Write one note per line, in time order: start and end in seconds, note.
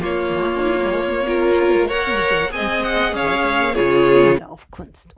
0.00 1.25 A#3
0.00 2.53 A#3
0.00 1.25 F4
0.00 1.89 C#5
1.26 1.89 F4
1.26 1.88 A#4
1.88 2.50 A#4
1.88 2.50 C#5
1.88 2.51 F#5
2.50 3.11 C4
2.50 3.75 G#4
2.50 3.15 D#5
2.50 2.83 G#5
2.83 3.14 F#5
3.11 3.74 C#4
3.11 3.74 C#5
3.11 3.74 F5
3.74 4.38 F4
3.74 4.36 G#4
3.74 4.37 C#5
3.80 4.39 C#3